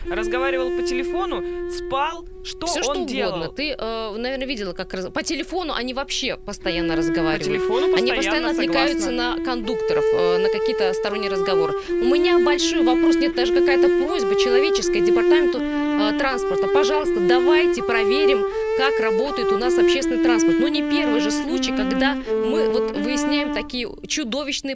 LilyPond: \new Staff \with { instrumentName = "viola" } { \time 4/4 \tempo 4 = 81 f'2. fis'4~ | fis'1~ | fis'4 e'4 fis'4 e'4~ | e'4 a'2 g'4 |
f'4 e'4 f'4 g'4 | f'4 d'4 g'4 f'4 | g'4 a'4 g'8 f'8 e'4 | d'4 c'4 a4 d'4 | }